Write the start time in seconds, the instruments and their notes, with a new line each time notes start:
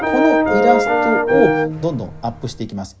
0.00 trombone D#4, tuba D#4, horn A#4, trumpet G5
0.45 tuba G#3, horn C5, trumpet F5
0.87 tuba A#3, trombone D4, horn A#4
1.26 tuba D#3, trombone A#3, trumpet G5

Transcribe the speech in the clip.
このイラストをどんどんアップしていきます。